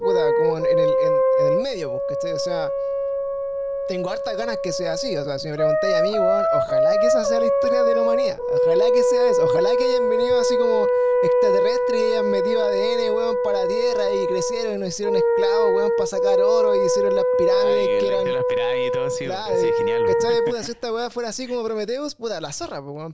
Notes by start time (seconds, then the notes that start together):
0.00 A#4
0.58 C5
1.68 C#5
5.56 D#5
6.12 E5
6.68 D#5
7.24 C#5
8.37 B4
15.03 A#4
16.13 B4
19.45 A#4